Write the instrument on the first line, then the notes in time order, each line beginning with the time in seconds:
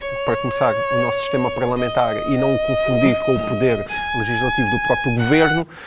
violin
0.01 C#5
1.76 D#5
3.88 G#5
5.18 F#5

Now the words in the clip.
para começar, o nosso sistema parlamentar e não o confundir com o poder legislativo do próprio governo